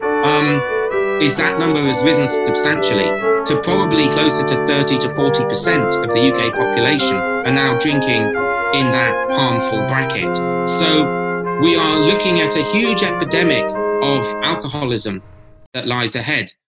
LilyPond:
<<
  \new Staff \with { instrumentName = "trumpet" } { \time 4/4 \tempo 4 = 131 d''2 e''4 fis''4~ | fis''2 e''4. d''8~ | d''1~ | d''16 f''4 d''4 g''4 f''8.~ |
f''16 g''4 gis''4 f''4 gis''8.~ | gis''16 g''2 f''4.~ f''16~ | f''4 c''2. | d''4 dis''4 c''2 | }
  \new Staff \with { instrumentName = "horn" } { \time 4/4 a'4 b'2 ais'4 | b'4 fis'4 b'4 a'4 | fis'2.~ fis'16 g'8.~ | g'16 f'2 ais'4 g'8 gis'16~ |
gis'16 ais'4 gis'4. ais'8 c''8.~ | c''4.~ c''16 ais'8 gis'4.~ gis'16~ | gis'1~ | gis'4 ais'4 gis'2 | }
  \new Staff \with { instrumentName = "trombone" } { \time 4/4 fis'2 g'4 cis'4 | d'2. cis'4 | a2.~ a16 ais8.~ | ais16 c'4 ais8 c'8 d'4 c'8.~ |
c'16 cis'4 dis'4 f'4.~ f'16~ | f'4~ f'16 e'4 c'4.~ c'16~ | c'4 f'4 dis'2 | f'4 dis'2. | }
  \new Staff \with { instrumentName = "tuba" } { \time 4/4 d'8 cis'8 b8 a8 g4 fis4 | b4 a4 g4 a4 | d2.~ d16 g8.~ | g16 a4 ais4 g4 c'8.~ |
c'16 ais4 c'4 cis'4 c'8 ais16~ | ais16 c'4 c4 f4.~ f16~ | f4. g8 gis2 | g8 f8 g4 gis2 | }
>>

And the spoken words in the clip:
um, is that number has risen substantially to probably closer to 30 to 40% of the UK population are now drinking in that harmful bracket. So we are looking at a huge epidemic of alcoholism that lies ahead,